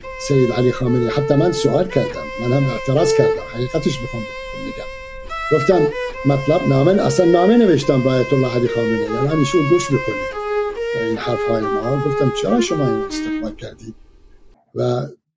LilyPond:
\new Staff \with { instrumentName = "viola" } { \time 4/4 \tempo 4 = 142 c''2 a'2~ | a'8 b'8 c''2 a'4 | c''1~ | c''8 e''4 a'8 b'8 c''4.~ |
c''8 ais'2 c''4.~ | c''8 ais'4 gis'8 cis''4. c''8~ | c''8 gis'4 ais'4 gis'4 g'8 | gis'4. g'16 f'16 g'4 dis'4 | }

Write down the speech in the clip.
سید علی خامنی حتی من سوال کردم من هم اعتراض کردم. حقیقتش بخوام بهتون میگم. گفتم مطلب نامه اصلا نامه نوشتم با آیت الله علی خامنه یعنی ایشون گوش می‌کنه. این حرف های ما. گفتم چرا شما اینو استقبال کردید؟ و